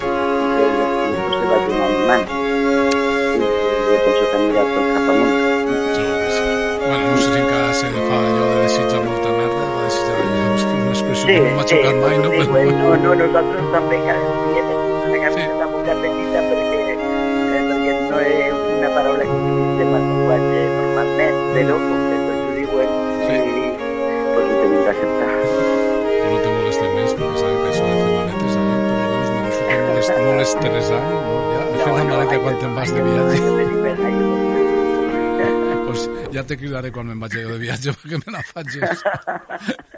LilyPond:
<<
  \new Staff \with { instrumentName = "violin" } { \time 4/4 \tempo 4 = 53 cis''4. dis''8 f''4 dis''4 | f''4 fis''4 f''4 dis''4 | cis''2 c''4 ais'4~ | ais'2 dis''4 f''4 |
dis''4 cis''2. | dis''4 cis''4 c''4 ais'4 | dis''4 cis''4 c''4 ais'4~ | ais'4 gis'4 g'4 f'4 | }
  \new Staff \with { instrumentName = "violin" } { \time 4/4 gis'4 ais'8 c''8 cis''4 c''4 | cis''4 dis''4 cis''4 c''4 | ais'2 gis'2 | g'2 gis'2~ |
gis'1~ | gis'4. g'8 gis'2 | g'8 gis'8 ais'4. gis'4. | g'4 f'4 dis'2 | }
  \new Staff \with { instrumentName = "horn" } { \time 4/4 f'4 fis'4 gis'2~ | gis'2. f'4~ | f'4 dis'2 f'4 | dis'2.~ dis'8 cis'8~ |
cis'8 c'8 f'2. | dis'4 cis'4 dis'4. cis'16 c'16 | ais4 dis'2.~ | dis'4 c'8 ais16 gis16 ais2 | }
  \new Staff \with { instrumentName = "double bass" } { \time 4/4 cis'4 fis4 cis'4 gis4 | cis'4. c'8 cis'4 a4 | ais8 gis8 g4 gis4 cis4 | dis2 c'4 cis'4 |
gis4 cis2 cis'4 | c'4 ais4 c'8 cis'8 dis'4 | dis8 f8 g4 gis4 dis4~ | dis4 f4 g8 gis8 ais4 | }
>>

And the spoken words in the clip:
i que els crios pues, se vagin animant. I jo penso que anirà tot cap amunt. Segur que sí. Bueno, no sé si encara se fa allò de desitjar molta merda, va desitjar, és que una expressió sí, que no m'ha xocat sí, mai, no? Diu, eh? No, no, nosaltres també ho diem en, sí. en la boca petita perquè, eh, perquè no és una paraula que utilitzem al llenguatge normalment, mm. però com que tots ho diuen, sí. i, pues ho tenim que acceptar. Pues no te molestes més, perquè sabem que això de fer maletes, allò per lo menos me resulta molt, est molt estressant, no? Ja, no, fer la maleta no, quan te'n vas de viatge. Allò me, allò. Pues ja te cridaré quan me'n vaig de viatge perquè me la facis.